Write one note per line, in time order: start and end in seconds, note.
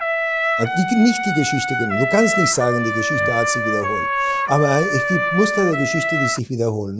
0.00 0.64 E5
0.64 1.89 F#5
1.89 2.53 E5
2.59 3.82 D5
3.82 4.46 C#5
4.47 5.72 D5
5.72 6.36 E5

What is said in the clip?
Also die, nicht die Geschichte, du kannst nicht sagen, die Geschichte ja. hat sich wiederholt. Aber es gibt Muster der Geschichte, die sich wiederholen.